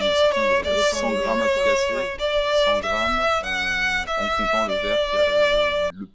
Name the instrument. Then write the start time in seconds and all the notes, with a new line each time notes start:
violin
0.00 D5
0.31 C#5
0.64 D5
0.93 C#5
2.19 D5
2.82 E5
3.43 F#5
4.07 E5
4.68 D5